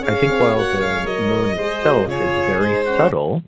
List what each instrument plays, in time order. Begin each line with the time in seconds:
0.00 tuba C#4, horn G#4, oboe C#5, violin F5
0.29 tuba C4
0.54 tuba A#3, horn F#4, violin F#5
0.79 tuba G#3, horn G#4, violin F5
1.04 tuba F#3, horn A#4, violin D#5
1.57 tuba G#3, horn G#4, oboe C5
1.82 horn F#4
2.05 tuba C#3, horn F4, oboe G#4, violin C#5
2.58 tuba G#3, horn D#4, violin C5
2.85 horn C#4, oboe F#4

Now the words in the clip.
i think while the moon itself is very subtle